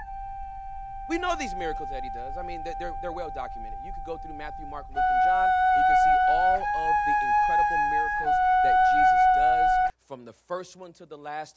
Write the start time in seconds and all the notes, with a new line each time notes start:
0.00 G5
4.93 F#5
6.59 G#5
8.24 F#5